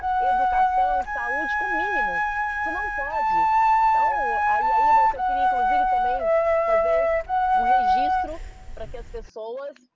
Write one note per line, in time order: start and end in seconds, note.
0.00 1.03 F#5
1.05 3.11 G#5
3.11 4.12 A5
4.12 4.61 G#5
4.61 5.13 A5
5.16 6.19 F#5
6.19 7.22 E5
7.26 8.29 F#5